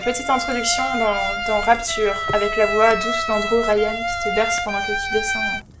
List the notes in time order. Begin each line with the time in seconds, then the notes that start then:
0.00 F5
1.87 E5
3.77 F5
4.67 G5